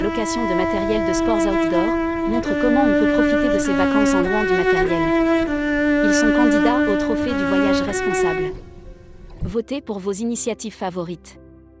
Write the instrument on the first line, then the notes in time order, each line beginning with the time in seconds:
cello
0.00 E4
2.44 D4
3.65 C#4
4.24 F#4
4.87 E4
5.46 D4
7.28 C#4
7.89 F#4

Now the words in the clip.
location de matériel de sports outdoor, montre comment on peut profiter de ses vacances en louant du matériel. Ils sont candidats au trophée du voyage responsable. Votez pour vos initiatives favorites.